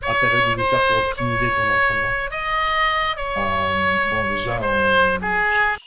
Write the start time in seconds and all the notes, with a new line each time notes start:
0.02 C#5
0.57 C5
1.16 C#5
2.31 D#5
3.16 C#5
4.61 C5
5.21 G#4